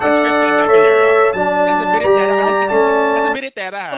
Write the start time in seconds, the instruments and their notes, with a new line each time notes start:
0.00 tuba D4, trombone A4, horn D5, trumpet F#5
0.66 tuba A3, horn C#5, trumpet E5
1.32 tuba F#3, trombone D4, horn D5, trumpet A5
2.02 tuba G3, trombone G4, trumpet A#5
2.69 tuba A3, trombone C#4, trumpet A5